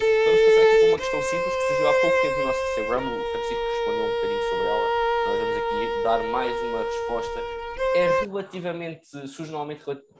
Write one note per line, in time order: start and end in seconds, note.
0.00 0.97 A4
0.99 2.95 C5
2.98 7.77 A#4
7.77 8.25 C5